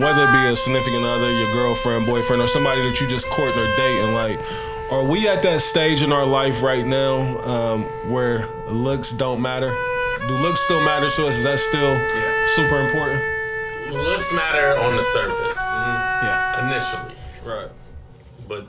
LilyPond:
\new Staff \with { instrumentName = "oboe" } { \time 4/4 \tempo 4 = 112 g'4 c''2. | b'2 c''2 | a'1~ | a'1~ |
a'2 b'4 cis''4~ | cis''4 a'2.~ | a'2 b'8 cis''8 fis'8 b'8~ | b'8 ais'8 fis'2. | }